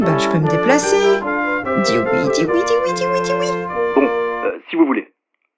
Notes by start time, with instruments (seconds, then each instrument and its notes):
0.00 tuba G3, trombone C#4, horn E4, trumpet A4
0.39 tuba F3, trombone D4, horn A4, trumpet D5
0.81 tuba G3, horn A#4, trumpet G5
1.02 trombone E4
1.20 tuba D4, trombone F4, horn A4, trumpet F5
1.44 horn B4
1.63 tuba C4, trombone G4, horn C5, trumpet E5
1.83 tuba A#3
2.05 tuba A3, trombone A4, trumpet F5
2.25 trombone G4, trumpet E5
2.45 tuba A#3, trombone F4, horn A#4, trumpet D5
2.84 tuba F3, horn A4, trumpet C5
3.68 tuba A#3, horn A#4, trumpet D5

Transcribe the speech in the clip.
Ben, je peux me déplacer. Dis oui, dis oui, dis oui, dis oui, dis oui. Bon, euh, si vous voulez.